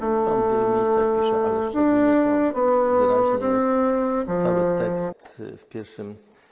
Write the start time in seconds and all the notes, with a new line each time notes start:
0.00 A3
1.73 D4
2.53 B3
3.39 C4
4.27 F3